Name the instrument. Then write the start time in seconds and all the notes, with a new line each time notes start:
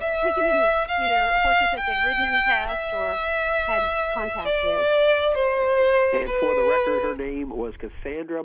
violin
0.00 E5
0.88 F5
1.76 G5
2.68 E5
4.45 D5
5.34 C5
6.26 B4